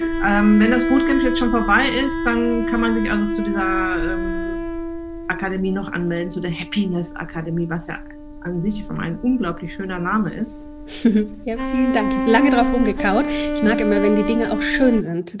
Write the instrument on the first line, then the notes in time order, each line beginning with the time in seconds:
viola
0.00 E4
5.45 D4
11.56 C4
12.97 D4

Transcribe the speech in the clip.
Ähm, wenn das Bootcamp jetzt schon vorbei ist, dann kann man sich also zu dieser ähm, Akademie noch anmelden, zu der Happiness Akademie, was ja an sich schon ein unglaublich schöner Name ist. Ja, vielen Dank. Ich habe lange drauf rumgekaut. Ich mag immer, wenn die Dinge auch schön sind.